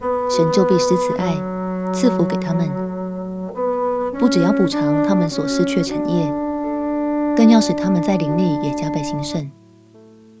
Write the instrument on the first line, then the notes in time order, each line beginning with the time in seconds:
bassoon
0.01 B3
1.17 F#3
3.53 B3
4.12 C#4
4.71 D4
5.29 C#4
5.88 D4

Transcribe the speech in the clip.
神就必施慈爱，赐福给他们，不只要补偿他们所失去的产业，更要使他们在灵里也加倍兴盛。